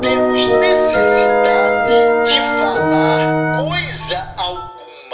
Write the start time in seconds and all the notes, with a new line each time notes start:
0.00 B3 D#4 F#4 D#5
0.47 A#3
0.92 G#3 B4 F5
1.82 A#3 A#4
2.28 D4
2.73 D#3 D#4 F#5